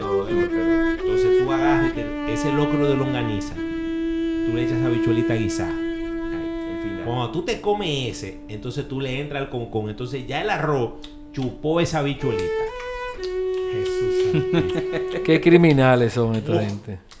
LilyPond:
\new Staff \with { instrumentName = "viola" } { \time 4/4 \tempo 4 = 123 g'8 f'8 e'4 fis'4 e'4 | d'2.~ d'16 e'8.~ | e'1~ | e'2.~ e'16 d'8.~ |
d'1~ | d'1~ | d'4 a'4 b'4 fis'4~ | fis'1 | }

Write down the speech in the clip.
No, de golpe, ¿no? Entonces tú agarras y te- ese locro de longaniza. Tú le echas habichuelita guisada. Ahí. El final. Cuando tú te comes ese, entonces tú le entras al concón. Entonces ya el arroz chupó esa habichuelita. Jesús santísimo. Qué criminales son esta Uf. gente.